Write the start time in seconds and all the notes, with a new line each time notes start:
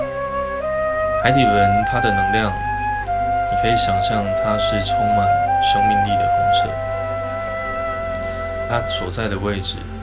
0.00 C#5
0.60 D#5
1.21 F5
1.81 G5
2.45 G#5
3.06 F5
4.24 E5
4.87 F5
5.46 G5
6.07 F5
6.66 E5